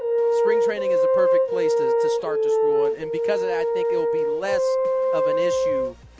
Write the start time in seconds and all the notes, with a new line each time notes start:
0.00 A#4
0.75 C5
1.48 A#4
2.23 A4
2.98 A#4
4.44 C5